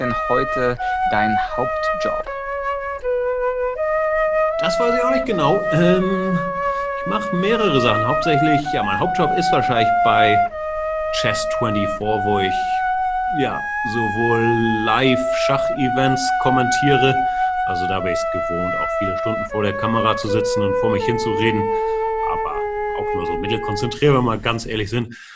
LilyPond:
\new Staff \with { instrumentName = "flute" } { \time 4/4 \tempo 4 = 80 dis''4 fis''4 dis''4 cis''4 | b'4 dis''4 e''4 dis''4 | cis''2 dis''4 f''8 fis''16 gis''16 | fis''4 f''4 dis''2 |
fis''2 gis''2 | e''4 fis''2. | e''2 cis''4 b'4 | a'2 gis'2 | }